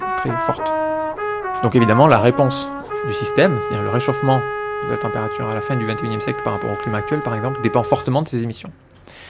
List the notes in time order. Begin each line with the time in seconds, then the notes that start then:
0.00 F#4
0.29 E4
0.58 D#4
1.17 G#4
1.43 F#4
1.78 F4
2.03 D#4
2.28 C#4
2.89 G#4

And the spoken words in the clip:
très fortes. Donc évidemment, la réponse du système, c'est-à-dire le réchauffement de la température à la fin du 21e siècle par rapport au climat actuel, par exemple, dépend fortement de ces émissions.